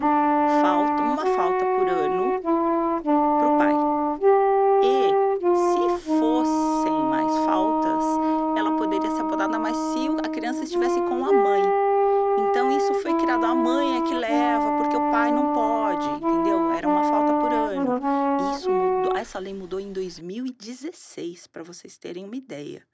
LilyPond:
\new Staff \with { instrumentName = "saxophone" } { \time 4/4 \tempo 4 = 100 d'2 fis'2 | e'4 d'2 g'4~ | g'4 f'4 dis'2~ | dis'1~ |
dis'4.~ dis'16 f'4 g'4~ g'16~ | g'4.~ g'16 e'2 d'16~ | d'2. e'4 | d'4. cis'16 b16 cis'4 fis'4 | }